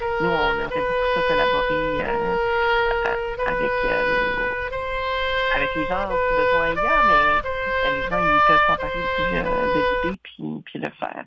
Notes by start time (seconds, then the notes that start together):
0.00 A#4
0.70 B4
2.06 A#4
3.37 B4
4.71 C5
6.09 B4
6.75 D5
7.43 C5
8.11 D5
8.78 C5
9.44 B4